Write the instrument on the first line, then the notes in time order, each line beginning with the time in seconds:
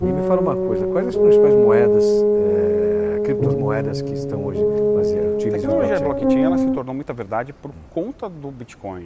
tuba
0.01 F#3
1.13 G#3
3.41 C#3
4.53 G#3
5.63 C#4
6.20 C4